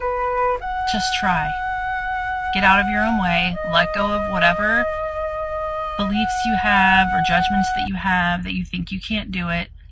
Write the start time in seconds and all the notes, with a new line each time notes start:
0.00 B4
0.60 F#5
3.52 D#5
6.11 F#5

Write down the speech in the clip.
just try. Get out of your own way, let go of whatever beliefs you have or judgments that you have that you think you can't do it,